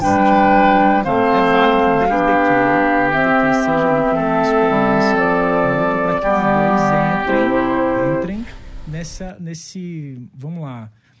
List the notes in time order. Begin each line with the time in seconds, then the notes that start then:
0.00 G3 D4 B4 G5
1.03 A3 C4 C5 F5
2.09 B3 D4 G4
3.11 C4 E5
3.64 B3
4.14 A3 A4
4.69 G3
5.15 F3 D5
6.22 G3 B3 G4
7.23 C3 E4 C5